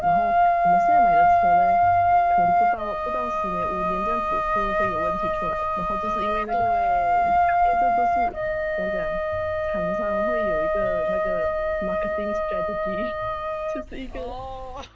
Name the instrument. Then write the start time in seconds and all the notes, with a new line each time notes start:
flute
0.00 F5
2.77 D#5
6.47 F5
8.32 D#5